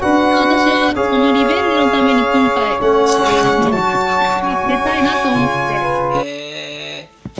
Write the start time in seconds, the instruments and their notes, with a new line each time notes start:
0.00 tuba D4, trombone F#4, saxophone B4, violin F#5
0.93 tuba C#4, trombone G#4, saxophone C#5, violin F5
2.79 tuba A3, trombone C#4, violin F#5
3.24 tuba G#3
3.71 tuba F#3, trombone F#4, violin A5
4.43 violin G#5
4.65 tuba C#4
5.33 tuba C#3, trombone F4
5.80 saxophone B4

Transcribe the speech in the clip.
うん、私はこのリベンジのために今回、そういうこと。出たいなと思って。へえ。